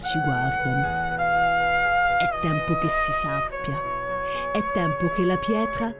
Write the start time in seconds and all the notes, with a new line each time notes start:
0.02 F#5
1.18 F5
2.31 D#5
3.51 C#5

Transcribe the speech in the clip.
ci guardano. È tempo che si sappia. È tempo che la pietra